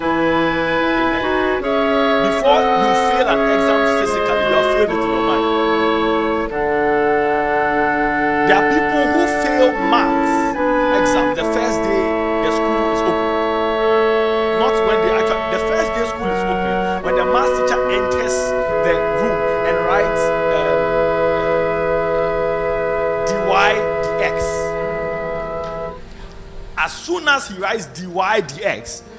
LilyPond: <<
  \new Staff \with { instrumentName = "flute" } { \time 4/4 \tempo 4 = 74 gis''2 e''4 fis''4 | e''4 dis''4 cis''2 | fis''1 | a''4 gis''4 e''2~ |
e''1 | fis''4 dis''4. e''4.~ | e''1~ | e''1 | }
  \new Staff \with { instrumentName = "oboe" } { \time 4/4 b'2 cis''4 dis''4 | cis''4 c''4 cis''2 | a'1~ | a'4 b'4 cis''2~ |
cis''1~ | cis''4 b'2.~ | b'1~ | b'1 | }
  \new Staff \with { instrumentName = "clarinet" } { \time 4/4 e'4. fis'8 gis'4 a'4 | gis'4. fis'8 e'2 | d'1 | e'4 d'4 e'2~ |
e'4 a'2. | ais'4 fis'2 gis'4~ | gis'1~ | gis'1 | }
  \new Staff \with { instrumentName = "bassoon" } { \time 4/4 e4 e'8 dis'8 cis'4 c'4 | cis'4 gis4 a2 | d2. d'4 | cis'4 b4 a2~ |
a1 | fis4 b4 b,4 e4~ | e1~ | e1 | }
>>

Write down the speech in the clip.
Amen. Before you fail an exam physically, you have failed it in your mind. There are people who fail maths exam the first day the school is open. Not when they actually, the first day school is open, when the math teacher enters the room and writes um, dy dx. As soon as he writes dy dx,